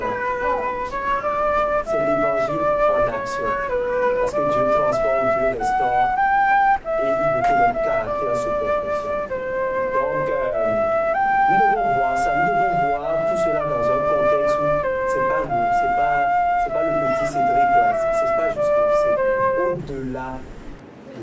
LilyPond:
\new Staff \with { instrumentName = "flute" } { \time 4/4 \tempo 4 = 97 b'4. cis''8 d''4 e''4 | d''4 cis''4 b'4 d''4 | e''4 fis''4 g''4 e''4 | f''8 e''8 d''2 c''4~ |
c''4 e''4 g''4 f''4~ | f''4 e''4 d''2 | c''4 f''2 e''4 | f''4 e''4 d''4 c''4 | }